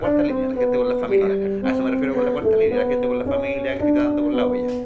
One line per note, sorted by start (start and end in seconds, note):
0.03 0.29 D4
0.29 0.55 C4
0.55 1.08 B3
1.08 1.62 G3
1.62 2.14 C4
2.14 2.41 B3
2.43 2.70 A3
2.70 3.24 B3
3.25 3.79 C#4
3.80 4.32 D4
4.32 4.85 B3